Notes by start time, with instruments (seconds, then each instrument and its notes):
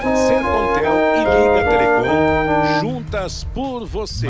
0.00 tuba C4, trombone D#4, horn C5, trumpet G#5
0.42 tuba C#4, trombone F4, horn A#4
0.83 tuba D#4, trombone D#4, trumpet G5
1.23 tuba G#3, horn C5, trumpet F5
1.63 tuba A#3, trombone D4, horn A#4
2.03 tuba D#3, trombone D#4, trumpet G5
2.46 trombone D4